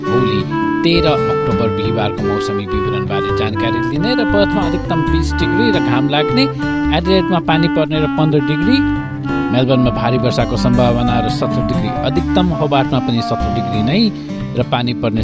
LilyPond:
\new Staff \with { instrumentName = "clarinet" } { \time 4/4 \tempo 4 = 137 fis'4 e'4 a'2~ | a'4 g'4 fis'4 g'4 | e'4 d'2 e'4 | d'2 a'4 d'4 |
e'4 d'4 cis'4 d'4~ | d'4 cis'4 a2 | g4 b4 a4 b8 c'8 | d'8 a8 d'8 c'8 ais2 | }